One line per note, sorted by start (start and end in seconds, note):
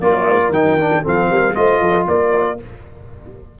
0.00 0.48 A#3
0.00 0.53 F4
0.00 1.02 A#4
0.00 0.52 D5
0.48 1.00 D#3
0.48 0.79 D#4
0.48 1.04 G5
0.79 1.03 D4
1.02 1.30 F3
1.02 1.54 C4
1.02 1.28 A4
1.02 1.54 F5
1.29 1.55 G3
1.29 1.55 A#4
1.54 1.80 A3
1.54 2.57 F4
1.54 1.81 C5
1.54 2.06 D#5
1.80 2.05 F3
1.80 2.06 A4
2.07 2.59 A#3
2.07 2.58 A#4
2.07 2.59 D5